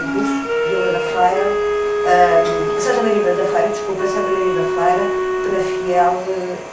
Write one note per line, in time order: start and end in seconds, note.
0.00 0.44 C#4
0.44 1.31 A#4
1.31 3.95 G#4
3.95 6.16 F#4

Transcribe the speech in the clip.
em curso, Vila da Feira, uh, Santa Maria da Feira, desculpa, Santa Maria da Feira, Penafiel, uh,